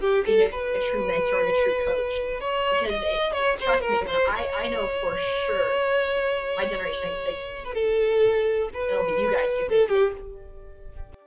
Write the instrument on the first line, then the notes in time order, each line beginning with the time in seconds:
violin
0.00 G4
0.25 A4
0.51 B4
2.40 C#5
2.89 D#5
3.33 C#5
3.60 C5
3.81 A#4
4.07 C5
4.35 C#5
7.64 B4
7.74 A4
8.73 B4
9.68 A4
9.88 G4